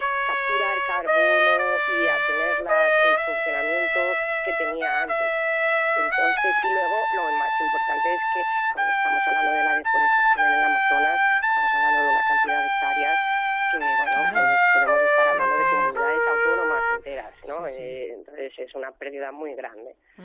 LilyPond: \new Staff \with { instrumentName = "trumpet" } { \time 4/4 \tempo 4 = 113 cis''2 dis''4 d''4~ | d''4 dis''4 e''2~ | e''4 fis''8 e''2 fis''8 | gis''8 a''2.~ a''8~ |
a''8 g''2 a''4 g''8~ | g''4. a''2 g''8~ | g''2 a''8 g''8 f''4 | d''4 c''4 ais'2 | }